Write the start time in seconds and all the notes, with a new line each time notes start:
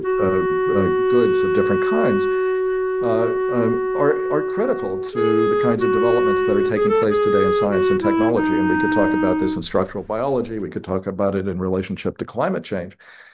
0.00 F#4
5.12 G#4
5.77 F#4
6.73 G#4
6.88 A4
7.07 G#4
7.68 F#4
7.99 E4
8.33 D#4